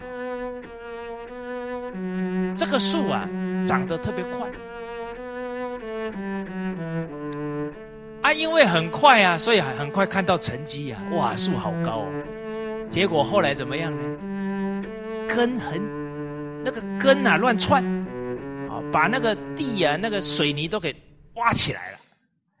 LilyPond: \new Staff \with { instrumentName = "cello" } { \time 4/4 \tempo 4 = 93 b4 ais4 b4 fis4 | g4 fis4 b4 ais4 | b4 a8 g8 fis8 e8 d4 | a1~ |
a4 g8 fis8 e8 d8 a4 | a,4 d4 g4 a4 | d2 g4 fis4 | b,8 cis8 d4 cis4 d4 | }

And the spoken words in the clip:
这个树啊，长得特别快，啊，因为很快啊，所以很很快看到成绩啊，哇，树好高哦。结果后来怎么样呢？根很那个根啊乱窜，好把那个地啊那个水泥都给挖起来了，